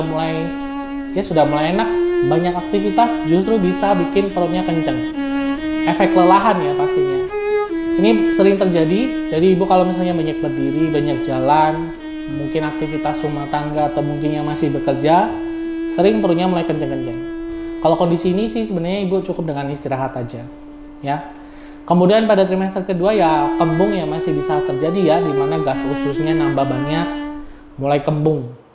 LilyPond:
\new Staff \with { instrumentName = "viola" } { \time 4/4 \tempo 4 = 70 cis'4. dis'8 f'4 dis'4 | cis'4 dis'4 cis'8 dis'8 e'8 fis'8~ | fis'8 gis'8 e'4 dis'4 e'4~ | e'2 dis'2 |
e'1~ | e'2 d'2~ | d'2. e'4 | fis'4 g'4 cis'8 e'8 d'4 | }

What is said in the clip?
mulai ya sudah mulai enak, banyak aktivitas justru bisa bikin perutnya kenceng. Efek lelahan ya pastinya. Ini sering terjadi, jadi ibu kalau misalnya banyak berdiri, banyak jalan, mungkin aktivitas rumah tangga atau mungkin yang masih bekerja, sering perutnya mulai kenceng-kenceng. Kalau kondisi ini sih sebenarnya ibu cukup dengan istirahat aja, ya. Kemudian pada trimester kedua ya kembung ya masih bisa terjadi ya di mana gas ususnya nambah banyak, mulai kembung.